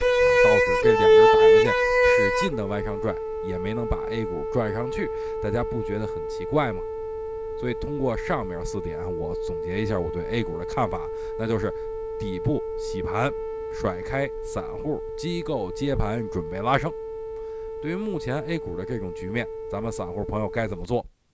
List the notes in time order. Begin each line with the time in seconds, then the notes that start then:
0.00 B4
0.82 A4
1.65 B4
2.50 A4